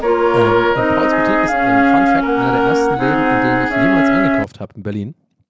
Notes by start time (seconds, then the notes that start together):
0.00 A#3 F4 A#4 C#5
0.74 C4 D#4 D#5
1.10 G#4
1.47 C#4 F5
2.22 A#3 A#4 F#5
2.96 C4 D#4 G#4
3.68 C#4 E5